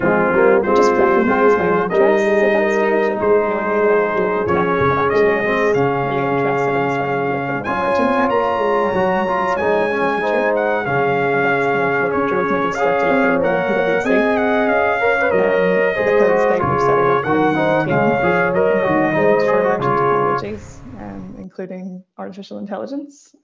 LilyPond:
<<
  \new Staff \with { instrumentName = "trumpet" } { \time 4/4 \tempo 4 = 94 f'4 c''2 dis''4~ | dis''4 c''2 cis''4 | dis''4 f''2. | gis''4 ais''2 gis''4~ |
gis''8 fis''8 f''2 cis''4 | f''4 fis''4 gis''8 fis''8 f''4 | dis''2 cis''4 fis''4 | f''4 dis''2 cis''4 | }
  \new Staff \with { instrumentName = "horn" } { \time 4/4 c'4 f'4 gis'4 ais'8 gis'8 | ais'4 gis'2.~ | gis'1 | cis''1 |
c''4 gis'2. | cis''2 dis''4. cis''8~ | cis''4 c''4 gis'4 ais'8 c''8 | cis''2 c''4 gis'4 | }
  \new Staff \with { instrumentName = "trombone" } { \time 4/4 gis8 ais8 c'4 f'4 dis'4~ | dis'2. cis'4~ | cis'8 c'8 cis'2. | f'2 fis'8 f'8 dis'8 cis'8 |
dis'4 cis'2. | gis'4 ais'4 gis'4. ais'16 b'16 | ais'4 gis'8 fis'8 f'4 fis'8 dis'8 | gis8 gis'8 ais'8 fis'8 dis'8 gis'16 fis'16 f'4 | }
  \new Staff \with { instrumentName = "tuba" } { \time 4/4 f8 g8 gis8 g8 gis8 f8 g4~ | g4 gis4. fis8 f8 cis8 | gis4 cis2. | cis'8 c'8 ais8 gis8 fis4 gis4~ |
gis4 cis2 cis'4~ | cis'8 c'8 ais4 c'4 cis'4 | fis4 gis4 cis4 dis4 | cis8 f8 fis8 dis8 gis4 cis4 | }
>>